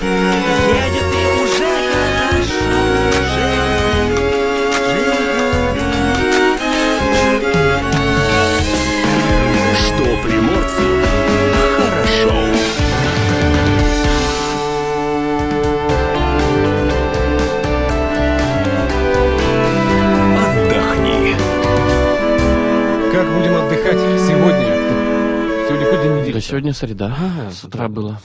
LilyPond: <<
  \new Staff \with { instrumentName = "violin" } { \time 4/4 \tempo 4 = 73 fis''4 ais''4 gis''4 fis''4~ | fis''4 f''2 fis''4 | gis''4 f''8 fis''4 gis''4.~ | gis''8 e''2~ e''8 fis''16 g''16 fis''8~ |
fis''1~ | fis''1 | e''2 d''2 | cis''4 d''2 cis''4 | }
  \new Staff \with { instrumentName = "violin" } { \time 4/4 ais'8 b'8 cis''4 dis''4 ais'4 | dis''4 cis''2~ cis''8 ais'8 | dis''8 c''8 gis'8 cis''4 c''4.~ | c''8 cis''2. a'8~ |
a'1~ | a'2. b'4~ | b'4 a'8 g'8 fis'4 e'4~ | e'4 fis'4 e'2 | }
  \new Staff \with { instrumentName = "viola" } { \time 4/4 cis'4 fis'4.~ fis'16 f'16 fis'4 | gis'2. cis'8 fis'8 | dis'8 cis'16 c'16 cis'4 dis'2~ | dis'8 e'8 fis'8 gis'4 a'8 e'8 d'8~ |
d'1~ | d'1~ | d'4 cis'4 d'4 b4 | a2 b4 a4 | }
  \new Staff \with { instrumentName = "cello" } { \time 4/4 fis8 gis8 ais4 b8 cis'8 dis'8 cis'8 | c'8 gis8 cis'4. b8 ais8 dis'8 | c'8 gis8 cis'8 a4 gis4.~ | gis8 cis'2 a4 d'8~ |
d'4. d2~ d8~ | d2 d'8 cis'8 b8 a8 | g4 a4 b4 gis4 | a4 fis4 gis4 a4 | }
>>